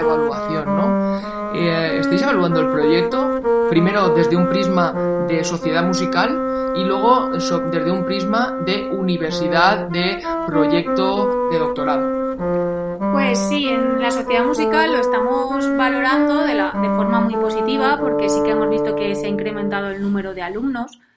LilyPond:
\new Staff \with { instrumentName = "bassoon" } { \time 4/4 \tempo 4 = 97 ais8 gis8 g4 gis4 cis'4 | c'8 ais8 c'8 ais8 gis8 ais8 c'4 | f4 c'2.~ | c'2. f4 |
f'8 e'8 d'8 c'8 b4 c'4 | f4 g4 c'4 b8 a8 | b4 cis'4 d'4 g4 | a4 d2. | }